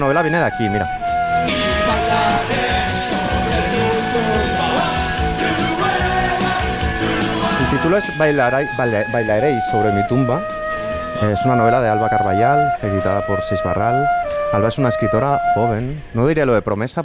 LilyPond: \new Staff \with { instrumentName = "flute" } { \time 4/4 \tempo 4 = 122 gis''4 fis''4 f''4 dis''4 | f''4 fis''2.~ | fis''1~ | fis''2. gis''4~ |
gis''2. fis''4 | f''8 dis''2~ dis''8 f''4 | fis''4 f''4 dis''2 | f''4 d''4 dis''4 f''4 | }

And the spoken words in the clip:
la novela viene de aquí, mira. El título es Bailaréis sobre mi tumba. Es una novela de Alba Carballal, editada por Seis Barral. Alba es una escritora joven, no diría lo de promesa